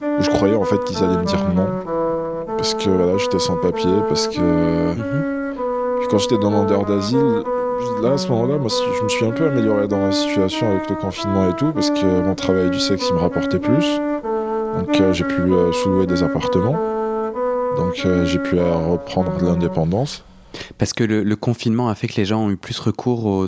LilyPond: \new Staff \with { instrumentName = "bassoon" } { \time 4/4 \tempo 4 = 97 d'4 b8 a8 g8 fis8 e4 | a4 b4 a4 d'4 | cis'4 b4. a8 gis8 ais8 | b4 fis4 b4 cis'4 |
d'4 dis'4 e'4 d'4 | cis'4 b8 cis'8 d'4 a4 | d'8 cis'8 b4 cis'8 b8 a4 | b4 cis'4 cis4 fis4 | }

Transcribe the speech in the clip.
où je croyais en fait qu'ils allaient me dire non, parce que voilà, j'étais sans papier, parce que Mhm. puis quand j'étais demandeur d'asile, là à ce moment-là, moi, je me suis un peu amélioré dans ma situation avec le confinement et tout, parce que mon travail du sexe, il me rapportait plus. Donc euh, j'ai pu euh, sous-louer des appartements. Donc euh, j'ai pu reprendre l'indépendance. Parce que le, le confinement a fait que les gens ont eu plus recours aux